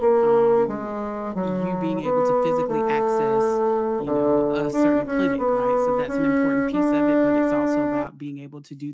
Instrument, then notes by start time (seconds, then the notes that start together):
bassoon
0.00 A#3
0.67 G#3
1.35 F#3
2.02 B3
2.67 A3
4.05 D3
4.72 D4
5.06 C#4
5.37 B3
6.07 C#4
6.71 D4